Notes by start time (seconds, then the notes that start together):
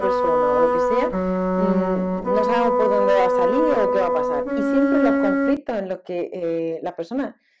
0.00 B3
1.11 F#3
2.23 B3
4.44 C#4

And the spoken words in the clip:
persona o lo que sea, no sabemos por dónde va a salir o qué va a pasar. Y siempre los conflictos en los que eh, las personas